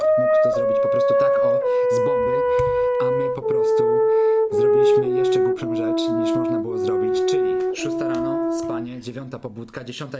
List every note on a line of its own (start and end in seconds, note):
0.00 0.53 D#5
0.53 1.62 C#5
1.62 3.39 B4
3.41 4.50 A4
4.50 5.03 G#4
5.03 5.57 F#4
5.58 6.66 E4
6.66 7.75 F#4
7.78 8.87 E4